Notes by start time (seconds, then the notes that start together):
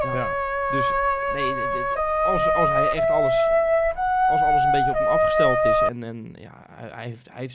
0.00 C#5
1.95 D#5
2.95 E5
3.95 F#5
4.93 D#5